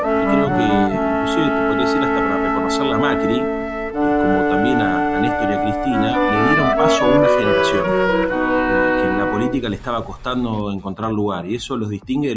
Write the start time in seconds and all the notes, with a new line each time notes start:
0.00 A3 C#4 A4 E5
0.24 G3
0.46 F#3 D4 F#5
0.67 G3
0.89 A3 C#4 E5
3.92 D3 D4 F#5
5.25 D4
5.89 C#4 E4
6.09 B3 D4 D5
6.33 A3 C#4
6.55 G#3 B3 E5
6.75 A#3 C#4 C#5
6.98 B3 D4 D5
7.22 F#4 B4
7.40 E3 G4 C#5
7.83 F#3 F#4 A#4
8.05 E4 B4
8.28 B2 D#4 F#4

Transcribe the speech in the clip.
y creo que inclusive te podría decir hasta para reconocerla a Macri, eh, como también a, a Néstor y a Cristina, le dieron paso a una generación eh, que en la política le estaba costando encontrar lugar y eso los distingue de